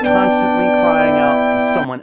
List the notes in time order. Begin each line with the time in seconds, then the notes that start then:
0.00 B3 D4 D5 G5
0.96 E4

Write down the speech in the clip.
constantly crying out for someone